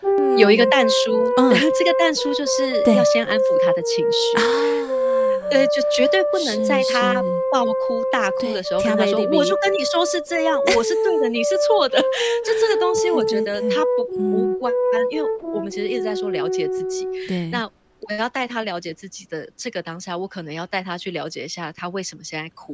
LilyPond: \new Staff \with { instrumentName = "horn" } { \time 4/4 \tempo 4 = 111 g'4 c''4 b'4 c''4 | b'8 c''8 d''4 c''4 ais'4~ | ais'4 c''4 d''2 | c''1 |
d''2. cis''4 | a'4 d''4 c''8 ais'8 a'4~ | a'4 b'4 fis'4 b'4 | a'8 e'8 fis'2. | }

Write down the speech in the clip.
嗯、有一个但书，嗯， 这个但书就是要先安抚他的情绪啊，对，就绝对不能在他爆哭大哭的时候跟他说，我就跟你说是这样，我是 对的，你是错的。就这个东西，我觉得他不无关、嗯，因为我们其实一直在说了解自己，对，那。我要带他了解自己的这个当下，我可能要带他去了解一下他为什么现在哭。